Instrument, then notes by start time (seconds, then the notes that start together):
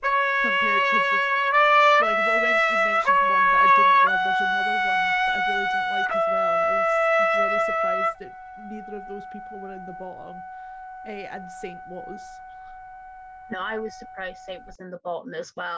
trumpet
0.02 C#5
1.52 D5
2.02 E5
3.05 C#5
4.06 F#5
6.10 E5
8.13 F#5